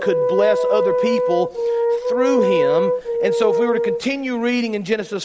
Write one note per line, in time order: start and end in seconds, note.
0.00 1.50 B4
1.54 2.01 A#4
2.01 3.01 B4
3.05 4.05 A#4